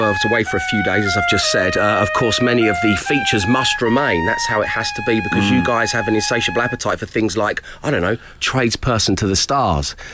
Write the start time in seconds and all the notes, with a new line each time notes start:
0.00 G#5
0.45 F#5
1.04 F5
1.42 D#5
2.60 F5
3.05 G5
3.39 G#5
3.83 A#5
4.61 G#5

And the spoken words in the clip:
I was away for a few days, as I've just said. Uh, of course, many of the features must remain. That's how it has to be because you guys have an insatiable appetite for things like, I don't know, tradesperson to the stars.